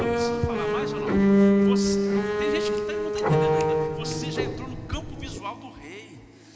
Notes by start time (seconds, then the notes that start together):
0.00 A#3
0.54 G#3
1.10 G3
2.15 G#3
3.28 D#3